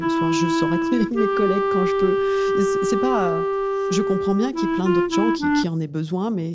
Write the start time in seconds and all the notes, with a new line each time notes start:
0.00 E4
1.13 G4
4.53 E4
4.82 F4
5.08 E4
5.38 D4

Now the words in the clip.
Le soir, je sors avec mes, mes collègues quand je peux. C'est pas. Je comprends bien qu'il y ait plein d'autres gens qui, qui en aient besoin, mais